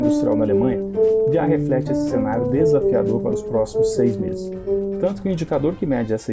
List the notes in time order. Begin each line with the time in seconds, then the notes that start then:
0.00 D4
0.47 G3
0.94 A3
1.38 D3
1.86 D4
2.10 C4
2.33 B3
2.57 A3
2.80 G3
3.26 G#3
3.73 A3
3.95 G3
4.18 F#3
4.65 G3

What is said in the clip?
industrial na Alemanha já reflete esse cenário desafiador para os próximos seis meses tanto que o indicador que mede essa